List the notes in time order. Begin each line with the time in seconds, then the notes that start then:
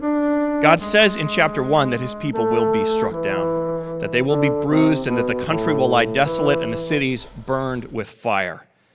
0.00 D4
0.80 G#3
2.32 A3
3.10 E3
4.26 D3
4.67 C3
5.05 B2
5.47 A2
6.22 E3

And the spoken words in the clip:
God says in chapter 1 that his people will be struck down, that they will be bruised, and that the country will lie desolate and the cities burned with fire.